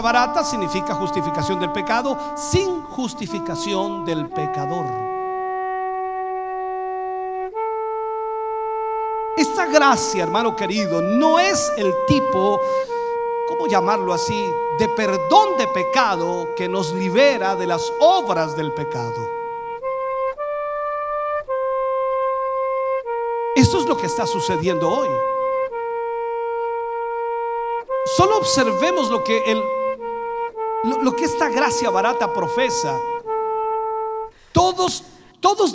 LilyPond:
\new Staff \with { instrumentName = "saxophone" } { \time 4/4 \tempo 4 = 56 d'2. e'4 | fis'2. a'4~ | a'2 d''4 c''4 | ais'2 c''4 ais'4~ |
ais'2~ ais'8 c''8 d''4 | c''4. ais'4. c''4 | ais'2 c''2 | ais'8 a'8 ais'2 a'4 | }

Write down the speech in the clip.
barata significa justificación del pecado sin justificación del pecador. Esta gracia, hermano querido, no es el tipo, ¿cómo llamarlo así?, de perdón de pecado que nos libera de las obras del pecado. Esto es lo que está sucediendo hoy. Solo observemos lo que, el, lo, que esta gracia barata profesa. Todos, todos